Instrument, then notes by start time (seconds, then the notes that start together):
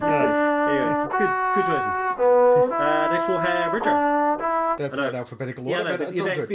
trombone
0.00 D4
1.12 F#4
2.17 B3
2.70 E4
3.84 D4
4.39 E4